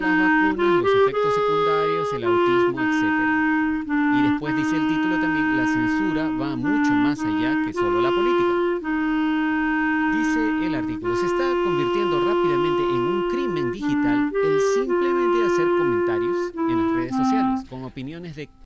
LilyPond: \new Staff \with { instrumentName = "clarinet" } { \time 4/4 \tempo 4 = 109 dis'4 f'8 g'8 gis'2 | f'4 dis'2 d'4 | dis'1 | d'4 dis'4 f'2 |
dis'1 | f'1~ | f'4 d'4 g'4 f'4~ | f'2 e'4 c'4 | }